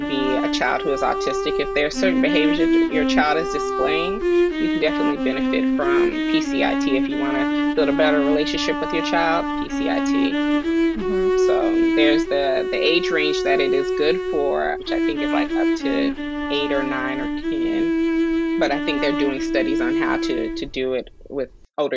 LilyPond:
\new Staff \with { instrumentName = "viola" } { \time 4/4 \tempo 4 = 93 d'4 g'2 c'8 d'8 | e'8 c'8 g'4. f'8 dis'8 d'8 | c'4 f'8 dis'8 cis'4 d'4 | cis'4 d'2 cis'4 |
d'8 e'8 fis'4 e'4 fis'4~ | fis'2. e'8 d'8 | e'8 cis'8 d'2 e'4~ | e'4 d'4 e'2 | }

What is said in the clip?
be a child who is autistic. If there are certain behaviors your child is displaying, you can definitely benefit from PCIT. If you want to build a better relationship with your child, PCIT. Mm-hmm. So there's the the age range that it is good for, which I think is like up to eight or nine or ten. But I think they're doing studies on how to to do it with older